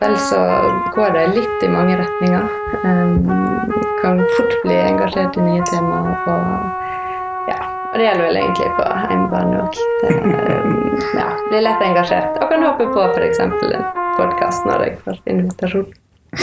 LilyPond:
\new Staff \with { instrumentName = "trombone" } { \time 4/4 \tempo 4 = 129 cis'4 f'4 fis'4 gis'4~ | gis'2. fis'4 | gis'4 ais'4 dis'4 cis'8 dis'8 | f'4 fis'2.~ |
fis'2 f'4 fis'8 f'8 | dis'4 ais'4 gis'2~ | gis'4 f'4 dis'4 cis'8 c'8 | ais'4 gis'8 fis'8 f'2 | }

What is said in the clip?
så går det litt i mange retninger. Eh, kan fort bli engasjert i nye temaer. Og, ja, og det gjelder vel egentlig på hjemmebane òg. Um, ja, blir lett engasjert. Og kan hoppe på f.eks. en podkast når jeg får invitasjon.